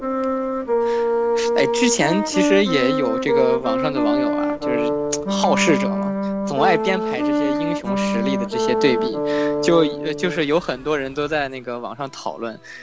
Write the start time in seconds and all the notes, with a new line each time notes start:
0.00 C4
0.66 A#3
1.98 D#4
2.32 D4
2.64 C4
3.26 A#3
3.63 C4
3.93 D4
4.59 D3
5.24 G3
6.54 A3
7.16 D4
7.83 G3
8.50 A3
9.10 D3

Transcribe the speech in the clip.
哎，之前其实也有这个网上的网友啊，就是好事者嘛，总爱编排这些英雄实力的这些对比，就就是有很多人都在那个网上讨论，